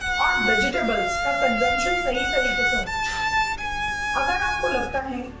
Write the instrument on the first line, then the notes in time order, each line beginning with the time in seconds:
violin
0.00 F#5
0.72 F5
2.14 F#5
2.85 A5
3.57 G#5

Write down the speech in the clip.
और वेजिटेबल्स का कंजम्पशन सही तरीके से होना चाहिए। अगर आपको लगता है